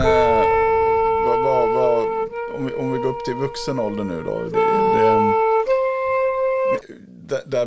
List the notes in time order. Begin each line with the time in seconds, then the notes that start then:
0.03 A4
2.28 A#4
4.52 A4
5.65 C5